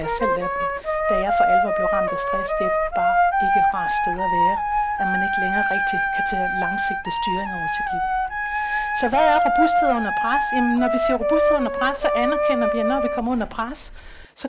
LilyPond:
\new Staff \with { instrumentName = "flute" } { \time 4/4 \tempo 4 = 145 ais'8 c''8 cis''4 dis''4 f''4 | dis''4 cis''4 dis''4 f''4 | g''4 gis''4 ais''4 gis''4 | g''1~ |
g''4 ais''4 gis''4 fis''4 | gis''2 f''2 | gis''2 e''4 d''4 | cis''4 d''2. | }